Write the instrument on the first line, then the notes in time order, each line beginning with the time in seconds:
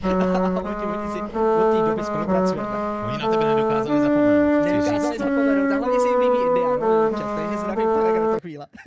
bassoon
0.02 F#3
0.63 G#3
1.33 A3
1.95 G#3
2.26 F#3
2.56 G#3
3.21 A3
3.86 D4
5.18 C#4
5.82 B3
6.79 A3
7.10 G#3
7.74 A3